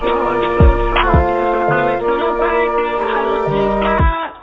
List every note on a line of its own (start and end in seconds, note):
0.00 1.00 A#3
0.00 2.96 F4
0.00 1.00 A#4
0.00 0.97 D5
1.00 1.98 A3
1.00 2.02 C5
1.00 2.01 F5
1.98 2.98 A#3
1.98 3.99 A#4
1.98 3.51 D5
2.96 3.48 A3
2.96 3.96 G4
3.48 3.98 G3
3.48 3.99 D#5